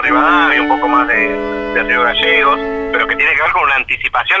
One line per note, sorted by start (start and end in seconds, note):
0.00 2.16 D4
0.00 1.11 D4
0.00 1.10 A4
0.00 1.07 F#5
1.10 2.18 G#3
1.10 2.16 B4
1.10 3.25 E5
2.16 3.27 A3
2.16 3.26 C#4
2.16 3.23 A4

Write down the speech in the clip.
Rivadavia, un poco más de, de Río Gallegos, pero que tiene que ver con una anticipación